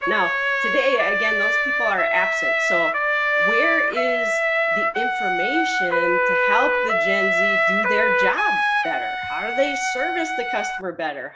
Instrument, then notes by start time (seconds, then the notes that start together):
trumpet
0.00 C#5
0.97 D5
1.97 E5
2.93 D5
3.95 E5
4.94 F#5
5.91 B4
6.89 E5
7.84 B4
8.36 G#5
8.83 F#5